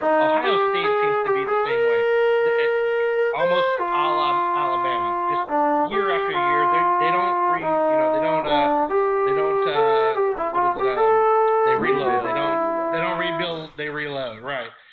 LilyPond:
\new Staff \with { instrumentName = "trombone" } { \time 4/4 \tempo 4 = 142 dis'4 g'4 gis'4 g'8 gis'8 | ais'1 | c''4 f'2.~ | f'4 d'4 g'4 f'4~ |
f'2 dis'2 | d'4 g'2 a'4 | g'8 e'8 f'8 g'8 a'2 | g'8 fis'8 e'2. | }